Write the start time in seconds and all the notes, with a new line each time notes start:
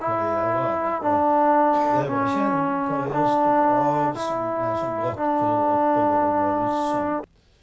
0.00 E4
1.02 D4
2.05 C#4
3.13 D4
4.14 E4
5.16 D4